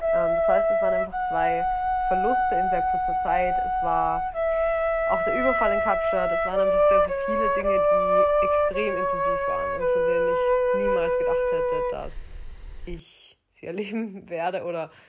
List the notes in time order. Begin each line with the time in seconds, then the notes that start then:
0.00 E5
1.06 F#5
4.33 E5
6.52 D5
7.07 C#5
7.62 D5
8.72 C#5
9.79 B4